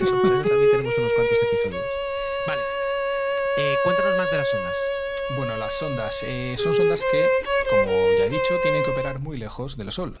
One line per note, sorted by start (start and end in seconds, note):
0.00 0.43 F#4
0.43 0.84 G#4
0.84 1.70 A#4
1.71 6.56 C#5
6.56 6.99 G#4
6.99 7.43 C5
7.45 7.65 C#5
7.65 7.86 C5
7.86 8.29 A#4
8.30 9.17 C5